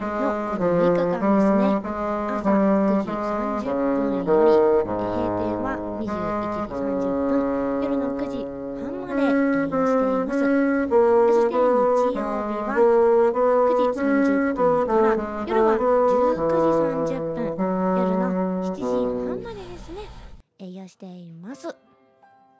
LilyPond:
\new Staff \with { instrumentName = "bassoon" } { \time 4/4 \tempo 4 = 99 gis4 f4 g4 gis4 | g4 gis4 cis4 dis4 | gis,2 gis4 cis4~ | cis2. cis'4 |
c'4 cis'4 ais4 b4 | gis4 ais4 b4 cis'4 | b8 a8 gis8 a8 b4 e4~ | e4 fis2 b,4 | }